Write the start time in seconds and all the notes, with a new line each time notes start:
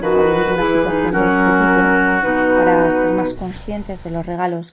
0.00 D#3 F#4 B4
0.56 E3 E4 G#4
0.86 D#4
1.11 F#3 C#4 F#4 A#4
2.22 B2 D#4 B4